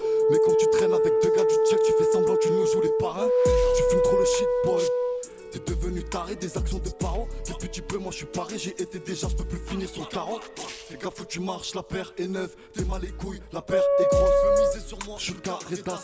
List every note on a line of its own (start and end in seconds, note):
0.00 3.16 A4
3.17 5.27 B4
5.27 13.68 A4
13.68 14.74 C#5